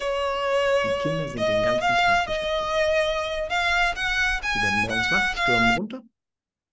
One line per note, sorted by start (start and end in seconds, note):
0.00 1.36 C#5
1.37 1.81 D#5
1.81 2.26 F5
2.26 3.49 D#5
3.49 3.94 F5
3.95 4.41 F#5
4.42 4.88 G#5
4.89 5.35 F#5
5.36 5.78 F5